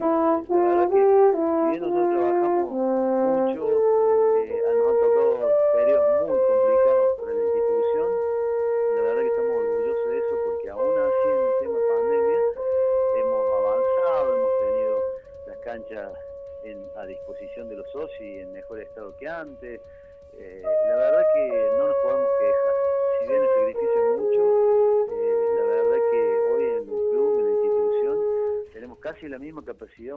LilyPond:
\new Staff \with { instrumentName = "horn" } { \time 4/4 \tempo 4 = 67 e'8 f'8 g'8 e'8 f'4 c'4 | a'4 ais'4 d''4 c''4 | ais'1 | c''4 ais'4 c''2~ |
c''4 cis''2.~ | cis''2. dis''4 | cis''2 c''8 ais'8 gis'4 | ais'2 gis'2 | }